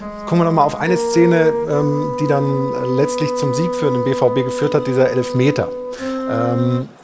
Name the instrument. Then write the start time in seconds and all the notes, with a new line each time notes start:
bassoon
0.00 G#3
0.84 A#3
1.68 B3
5.97 C4